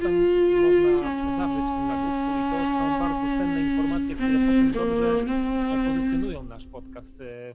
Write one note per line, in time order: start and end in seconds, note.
0.00 1.01 F4
1.01 4.17 C#4
4.19 4.72 C4
4.74 5.27 A#3
5.27 6.32 C4